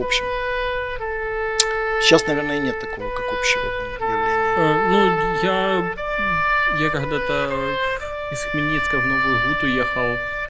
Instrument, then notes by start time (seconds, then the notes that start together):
oboe
0.00 B4
0.99 A4
3.00 B4
3.99 A4
5.96 D5
6.98 B4
7.49 C5
8.00 D5